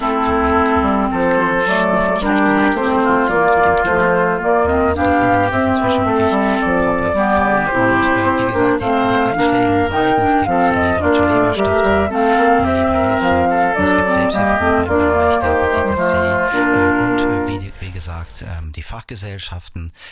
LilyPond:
<<
  \new Staff \with { instrumentName = "flute" } { \time 4/4 \tempo 4 = 109 a'2 c''4 d''4 | ais'4 c''4 d''4 c''4 | d''8 dis''8 f''4 e''2 | d''2 c''2 |
f''2 g''4 f''8 dis''8 | d''4 e''4 f''4 e''4 | f''4 d''4 dis''4 d''4 | c''2 ais'2 | }
  \new Staff \with { instrumentName = "oboe" } { \time 4/4 e'2 a'2 | g'4. f'2~ f'8~ | f'4 g'2 a'4~ | a'4 g'2. |
c''4 ais'2 a'4 | f'4 ais'4 a'4 g'8 ais'8~ | ais'8 a'4. g'4 f'4 | g'4 f'2. | }
  \new Staff \with { instrumentName = "clarinet" } { \time 4/4 c'2. a4 | d'4 c'4 ais4 f4 | ais8 c'8 d'4 c'2~ | c'4 b4 e'4. d'8 |
c'4 d'4 dis'8 d'8 c'4 | d'4 g'4 c'2~ | c'4 d'8 c'8 ais8 c'8 d'8 ais8~ | ais8 a16 g16 a4 d'2 | }
  \new Staff \with { instrumentName = "bassoon" } { \time 4/4 a4. g8 f4 fis4 | g4 a4 ais4 a4 | ais4 b4 c'8 b8 a8 g8 | f4 g4 c4 c'8 ais8 |
a4 ais4 dis4 f4 | ais8 a8 g16 a16 g8 a8 ais8 c'4 | f4 fis4 g8 a8 ais4 | dis4 f4 ais,2 | }
>>